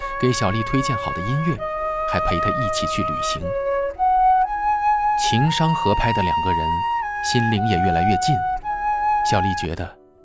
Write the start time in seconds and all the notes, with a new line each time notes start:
0.00 C#5
1.57 D#5
3.40 C#5
3.95 F#5
4.43 G#5
5.46 A#5
7.02 G#5
7.54 F#5
8.62 G#5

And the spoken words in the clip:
给小丽推荐好的音乐，还陪她一起去旅行。情商合拍的两个人，心灵也越来越近。小丽觉得，